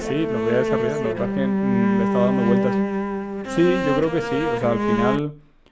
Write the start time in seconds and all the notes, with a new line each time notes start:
0.00 A3
1.15 G3
3.45 C4
4.03 A#3
4.61 G#3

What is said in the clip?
Sí, lo voy a desarrollar. Sí, lo que pasa es que mm, le estaba dando vueltas. Sí, yo creo que sí. O sea, al final